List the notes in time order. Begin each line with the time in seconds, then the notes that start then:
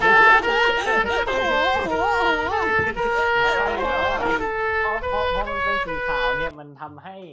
0.00 A4
0.42 A#4
0.85 A4
1.04 A#4
1.26 C5
1.90 A#4
2.50 A4
2.95 A#4
3.78 C5
4.20 A#4
4.39 A4
5.01 B4
5.45 C#5
5.86 B4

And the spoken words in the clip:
โอ้โหโอ้โหโอ้โหเอาใช่ไปครับเอาไปพอพอพอมันเป็นสีขาวเนี่ยมันทำให้